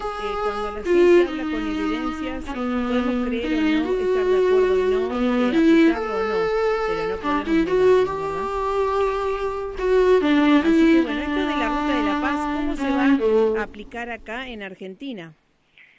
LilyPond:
\new Staff \with { instrumentName = "viola" } { \time 4/4 \tempo 4 = 141 gis'2 f'4 dis'4~ | dis'4.~ dis'16 cis'16 b2 | dis'4 fis'2. | b4 e'4 a'2~ |
a'4 d'8 e'8 fis'4 g'4~ | g'2. fis'4 | d'4 e'4 d'2~ | d'2 cis'4 a4 | }